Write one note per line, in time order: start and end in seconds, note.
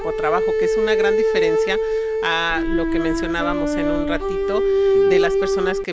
0.00 2.50 A4
2.54 3.37 E4
3.37 4.20 D4
4.20 5.84 G4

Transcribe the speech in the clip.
por trabajo, que es una gran diferencia a lo que mencionábamos en un ratito de las personas que